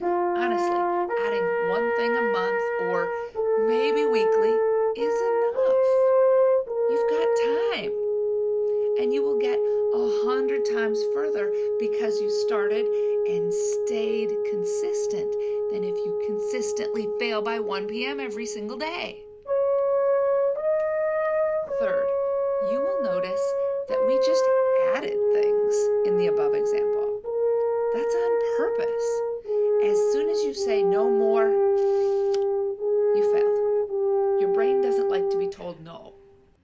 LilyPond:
\new Staff \with { instrumentName = "horn" } { \time 4/4 \tempo 4 = 54 f'4 ais'2 a'4~ | a'8 ais'8 c''4 ais'4 gis'4~ | gis'1~ | gis'1~ |
gis'4. cis''4 dis''4 cis''8~ | cis''4. c''4 gis'4.~ | gis'8 ais'2 gis'4 g'8~ | g'4. gis'4 g'4. | }